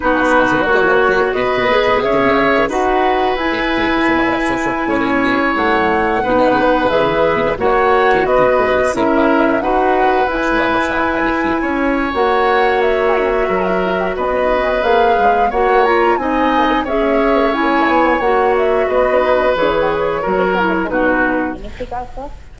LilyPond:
<<
  \new Staff \with { instrumentName = "flute" } { \time 4/4 \tempo 4 = 89 b'4 cis''4 dis''4 e''4 | fis''4 gis''2.~ | gis''16 fis''2 e''4 fis''8.~ | fis''16 dis''4 e''4 fis''4 gis''8.~ |
gis''2 fis''4 e''4~ | e''4 dis''4 f''4 fis''8 ais''8 | gis''4 e''4 gis''4 fis''8 e''8 | dis''4 cis''2 b'4 | }
  \new Staff \with { instrumentName = "oboe" } { \time 4/4 fis'2 b'4 cis''4 | b'2.~ b'16 cis''8.~ | cis''4~ cis''16 b'2 cis''8.~ | cis''16 b'4 ais'4 b'4.~ b'16~ |
b'4~ b'16 cis''2~ cis''8. | ais'4 b'2 cis''4 | dis''4 cis''2. | b'2 ais'4 fis'4 | }
  \new Staff \with { instrumentName = "clarinet" } { \time 4/4 dis'4 fis'4. gis'4. | fis'4 e'2.~ | e'4~ e'16 dis'4 gis'4 fis'8.~ | fis'4~ fis'16 e'4 fis'4 e'8.~ |
e'2 fis'2~ | fis'2 gis'4 fis'8 f'8 | dis'4 gis'4 e'4 fis'4~ | fis'4 gis'4 fis'8 e'8 dis'4 | }
  \new Staff \with { instrumentName = "bassoon" } { \time 4/4 b4 ais4 b4 cis'4 | dis'4 e'2~ e'16 cis'8.~ | cis'16 a4 b4 e4 ais8.~ | ais16 b4 cis'4 dis'4 e'8.~ |
e'4~ e'16 cis'8. ais2 | fis4 b4 ais8 gis8 ais4 | c'4 cis'4. b8 ais4 | b4 e4 fis4 b,4 | }
>>